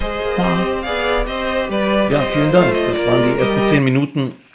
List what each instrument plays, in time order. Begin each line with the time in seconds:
0.00 cello G#3, viola G#4, violin C5 D#5
0.21 cello A#3
0.42 cello C4, viola G4
0.81 cello B3, viola G#4, violin D5 F5
1.24 cello C4, viola G4, violin C5 D#5
1.68 cello G3, violin B4 D5
2.10 cello C4, violin C5 D#5
2.32 cello A#3
2.53 cello A3, viola F4, violin F5
2.72 violin D#5
2.93 cello A#3, violin A#4 D5
3.15 cello G#3
3.38 cello G3, viola G4, violin D#5